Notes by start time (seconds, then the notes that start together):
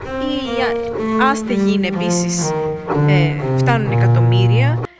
0.05 C4
0.45 A#3
0.98 A3
1.46 G3
1.94 F3
2.41 D#3
2.93 D3
3.40 C3
3.87 A#2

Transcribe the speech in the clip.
οι άστεγοι είναι επίσης ε, φτάνουν εκατομμύρια.